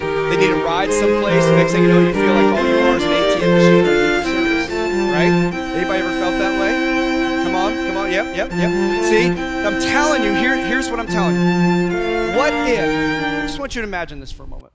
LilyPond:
<<
  \new Staff \with { instrumentName = "violin" } { \time 4/4 \tempo 4 = 141 ais'2 c''2~ | c''4 ais'4 c''4 d''4 | c''4 f''4 g''4 a''4~ | a''4 g''2.~ |
g''1 | a''2 g''2~ | g''2 a''2 | f''2 g''2 | }
  \new Staff \with { instrumentName = "violin" } { \time 4/4 g'2 gis'4 ais'4 | gis'4 g'4 f'4. g'8 | a'2 c''2~ | c''1~ |
c''1~ | c''1~ | c''1~ | c''4 ais'2. | }
  \new Staff \with { instrumentName = "viola" } { \time 4/4 dis'2. g'4 | f'4 d'4 c'4 d'8 dis'8 | f'2 e'4 f'4~ | f'4 e'2.~ |
e'1 | f'2 e'2~ | e'2 f'2~ | f'4 d'4 dis'4 d'4 | }
  \new Staff \with { instrumentName = "cello" } { \time 4/4 dis2 gis4 e4 | f4 g4 a4 ais4 | f4 d'4 c'8 ais8 a8 g8 | f4 c'2.~ |
c'1 | f8 g8 a8 f8 c'2~ | c'2 f2 | a4 ais4 dis2 | }
>>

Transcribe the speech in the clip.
they need a ride someplace, and next thing you know, you feel like all you are is an ATM machine or an Uber service, right? Anybody ever felt that way? Come on, come on, yep, yep, yep. See, I'm telling you, here, here's what I'm telling you. What if, I just want you to imagine this for a moment.